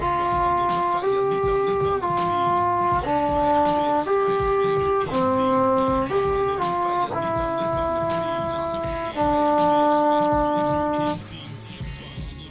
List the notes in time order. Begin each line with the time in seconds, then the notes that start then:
0.00 F4
1.02 G4
2.01 F4
3.04 D4
4.05 G4
5.10 C4
6.09 G4
6.58 F4
7.13 E4
9.14 D4